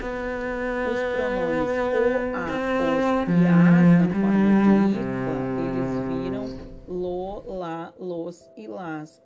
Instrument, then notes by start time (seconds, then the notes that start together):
cello
0.00 B3
2.48 C4
3.27 F3
4.13 G3
4.93 C3